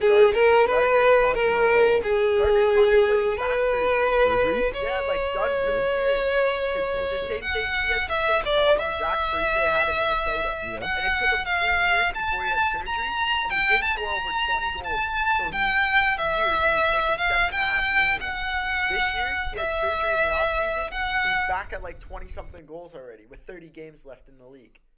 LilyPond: \new Staff \with { instrumentName = "violin" } { \time 4/4 \tempo 4 = 89 gis'8 ais'8 b'4 ais'4 gis'4~ | gis'4 b'2 cis''4~ | cis''2. fis''4 | e''8 d''8 e''2. |
fis''4 f''4 a''4 ais''4 | g''8 a''16 ais''4~ ais''16 a''4 g''4 | e''4. f''8 g''4 fis''4~ | fis''4 e''2 fis''4 | }